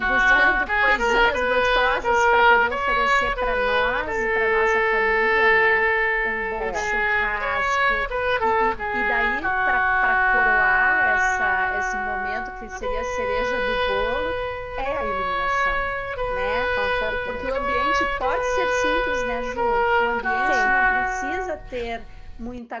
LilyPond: \new Staff \with { instrumentName = "oboe" } { \time 4/4 \tempo 4 = 89 fis'4 gis'8 ais'8 b'4 ais'4 | cis''4 b'4 a'2~ | a'2 gis'4 cis''4 | b'8 a'8 gis'4 fis'2~ |
fis'2. b'4~ | b'2 cis''2 | b'2 cis''4 b'4~ | b'4 ais'4 fis'2 | }